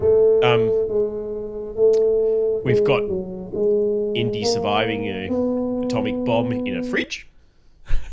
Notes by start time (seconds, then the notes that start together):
0.00 A3
0.87 G#3
1.75 A3
2.66 G#3
3.08 F#3
3.54 G#3
4.42 A#3
5.28 B3